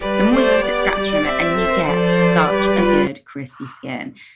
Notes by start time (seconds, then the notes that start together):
0.00 G3 G4 B4 D5
0.30 A3 C5
0.60 B3 D5
0.95 G3
1.22 C4 E5
1.54 A4 C5
1.69 A#4
1.85 F3 A4 D5
2.45 G3 G4 B4
2.77 F4